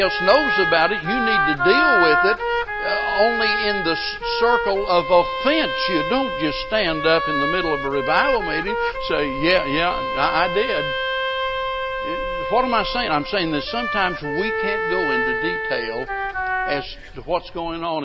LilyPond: \new Staff \with { instrumentName = "oboe" } { \time 4/4 \tempo 4 = 114 gis'2 g'4 f'4~ | f'8 ais'8 gis'2. | ais'4 c''2.~ | c''4 cis''2 c''4 |
gis'8 ais'8 c''2.~ | c''1~ | c''2 d''4 a'4~ | a'2~ a'8 g'8 fis'4 | }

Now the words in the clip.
else knows about it, you need to deal with it uh, only in the circle of offense. You don't just stand up in the middle of a revival meeting say, yeah, yeah, I, I did. Uh, what am I saying? I'm saying that sometimes we can't go into detail as to what's going on